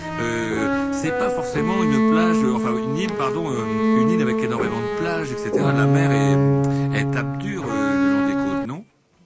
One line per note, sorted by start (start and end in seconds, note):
0.00 0.51 D#4
0.55 1.04 C#4
1.04 1.54 B3
1.56 3.08 A3
3.08 3.56 G#3
3.56 4.58 A3
4.60 5.60 G#3
5.60 7.64 C#3
7.67 8.65 C#4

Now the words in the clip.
Euh, c'est pas forcément une plage, enfin une île, pardon, euh, une île avec énormément de plages, etc. La mer est, tape dur euh, le long des côtes, non?